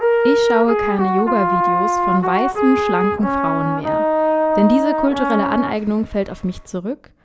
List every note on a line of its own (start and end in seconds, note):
0.00 0.64 A#4
0.67 0.97 G#4
0.97 1.26 F#4
1.26 2.22 F4
2.22 2.54 F#4
2.54 3.18 G#4
3.21 3.83 C#4
3.83 5.10 D#4
5.12 5.75 C#4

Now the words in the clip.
ich schaue keine Yoga-Videos von weißen, schlanken Frauen mehr. Denn diese kulturelle Aneignung fällt auf mich zurück,